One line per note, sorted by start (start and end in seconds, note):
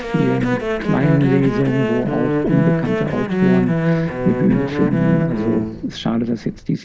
0.00 0.41 A#3
0.43 0.60 B3
0.60 0.80 A3
0.82 1.01 G#3
1.01 1.21 E3
1.23 1.43 F#3
1.45 1.65 G#3
1.66 2.06 A3
2.06 2.47 D3
2.48 2.85 E3
2.85 3.06 A3
3.10 3.29 G#3
3.29 3.67 F#3
3.67 4.08 E3
4.09 4.50 B2
4.53 4.71 C#3
4.71 4.91 D3
4.91 5.32 E3
5.33 5.74 A2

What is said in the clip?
vielen kleinen Lesungen, wo auch unbekannte Autoren eine Bühne finden. Also es ist schade, dass jetzt dieses